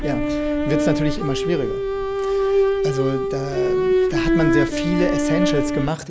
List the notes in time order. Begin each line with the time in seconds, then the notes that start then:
0.00 D4
1.19 G4
3.51 F#4
4.12 E4
4.70 D4